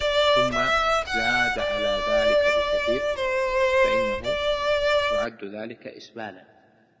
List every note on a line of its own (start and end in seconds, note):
0.00 0.50 D5
0.51 1.04 E5
1.06 1.58 F#5
1.58 3.16 D5
3.16 4.21 C5
4.24 5.26 D5